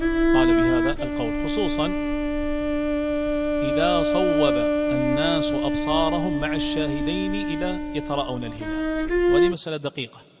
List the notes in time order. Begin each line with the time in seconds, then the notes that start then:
0.00 E4
0.97 D4
8.60 D#4
9.09 F4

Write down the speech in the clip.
قال بهذا القول خصوصا إذا صوب الناس أبصارهم مع الشاهدين إلى يتراءون الهلال. وهذه مسألة دقيقة.